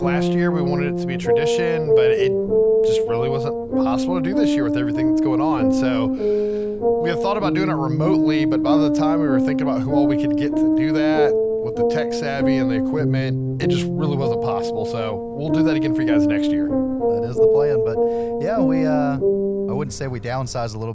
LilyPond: \new Staff \with { instrumentName = "tuba" } { \time 4/4 \tempo 4 = 97 f2 ais4 a8 g8 | a4 ais4 c'4 d'4 | dis'4 c'4 gis4 ais4 | dis4 dis'4 d'4 c'4 |
d'4 dis'4 a4 ais4 | c'4 c4 f4 ais4~ | ais4 dis'4 d'4 c'8 ais8 | a4 ais4 c'4 g4 | }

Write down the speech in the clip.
last year. We wanted it to be a tradition, but it just really wasn't possible to do this year with everything that's going on. So we had thought about doing it remotely, but by the time we were thinking about who all we could get to do that with the tech savvy and the equipment, it just really wasn't possible. So we'll do that again for you guys next year. That is the plan. But yeah, we uh I wouldn't say we downsized a little